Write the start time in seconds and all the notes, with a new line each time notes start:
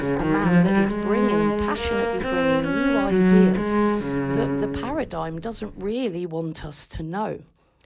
0.00 C#3
0.20 D#3
0.44 F3
0.66 G3
0.87 G#3
1.75 A#3
2.23 C4
2.64 C#4
3.10 F#3
3.56 G#3
4.00 C#3